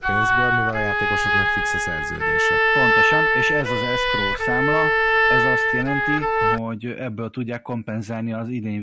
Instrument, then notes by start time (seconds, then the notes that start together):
oboe
0.02 F#4
0.73 G#4
2.19 A4
3.64 B4
4.39 A4
5.85 G#4
6.21 A4